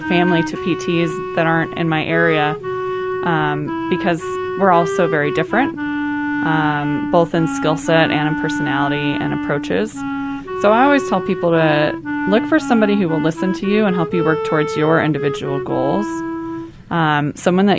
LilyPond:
\new Staff \with { instrumentName = "clarinet" } { \time 4/4 \tempo 4 = 115 dis'4 fis'2. | gis'4 fis'2 e'4 | fis'4 g'4 fis'8 e'8 d'4~ | d'2 cis'4 d'4~ |
d'2. cis'4 | fis'2 e'4 d'4 | cis'4 d'8 e'8 fis'8 gis'8 a'4~ | a'4 gis'8 fis'8 e'2 | }